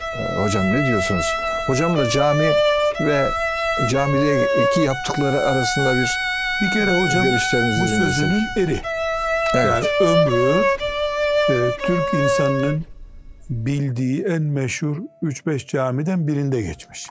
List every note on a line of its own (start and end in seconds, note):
0.00 1.95 E5
1.95 2.93 D5
2.94 3.92 E5
3.93 4.89 C#5
4.89 8.82 F#5
8.83 9.81 E5
9.81 10.28 D5
10.28 10.77 C#5
10.79 11.77 D5
11.79 12.77 C#5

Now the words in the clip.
E, hocam ne diyorsunuz? Hocamla cami ve camideki yaptıkları arasında bir bir kere hocam bu sözünün dinlesek. eri. Evet. Yani ömrü e, Türk insanının bildiği en meşhur 3-5 camiden birinde geçmiş.